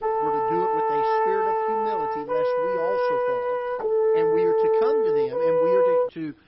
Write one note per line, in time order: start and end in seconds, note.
0.01 2.28 A4
2.28 3.79 B4
3.80 5.31 A4
5.31 6.07 B4